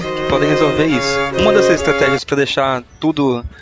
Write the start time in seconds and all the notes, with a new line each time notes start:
0.00 D#3 F#4 C5 D#5
0.87 C#3 G#4 C#5 F5
1.31 F#4 C5 D#5
1.75 C#4 G#4 C#5 F5